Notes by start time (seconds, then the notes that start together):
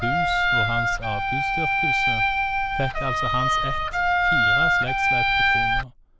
0.00 F5
1.02 G5
2.94 D#5
3.92 F5
4.86 G5